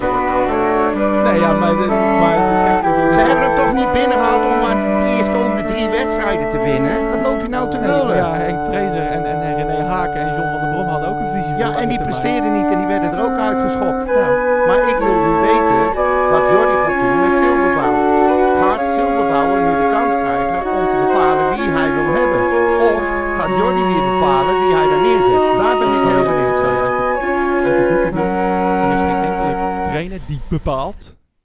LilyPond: <<
  \new Staff \with { instrumentName = "flute" } { \time 4/4 \tempo 4 = 64 b'8 cis''8 d''4 e''8 fis''8 g''4 | fis''4 e''2. | fis''1~ | fis''2. gis''4 |
a''4 gis''2 fis''4 | f''2 fis''4 gis''4~ | gis''4 ais''2. | gis''2 fis''2 | }
  \new Staff \with { instrumentName = "flute" } { \time 4/4 fis'4 b'4 a'4 g'8 a'8 | b'2 a'2~ | a'1~ | a'2. b'4 |
cis''4 d''4 cis''4 a'8 b'8 | cis''2~ cis''8 c''8 cis''4~ | cis''2. dis''4~ | dis''4 cis''8 b'8 ais'2 | }
  \new Staff \with { instrumentName = "viola" } { \time 4/4 d'2 cis'8 dis'8 e'4 | d'2. cis'4 | d'1~ | d'1 |
e'4 fis'4 f'4 fis'4 | gis'2 fis'4 f'4~ | f'4 fis'2.~ | fis'4 f'4 cis'2 | }
  \new Staff \with { instrumentName = "bassoon" } { \time 4/4 b8 a8 g4. fis8 e4 | b8 a8 g4 a2 | d1~ | d4 d'4 c'4 b4 |
a4 b4 cis'4 d'4 | cis'2 dis'4 cis'8 b8 | ais8 gis8 fis4 fis'8 f'8 dis'8 cis'8 | b4 cis'4 fis2 | }
>>